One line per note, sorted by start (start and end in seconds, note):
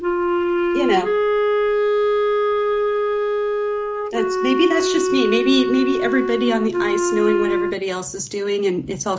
0.00 1.02 F4
1.02 4.12 G#4
4.12 6.71 F#4
6.71 7.74 F4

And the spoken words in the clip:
You know, that's maybe that's just me. Maybe maybe everybody on the ice knowing what everybody else is doing and it's all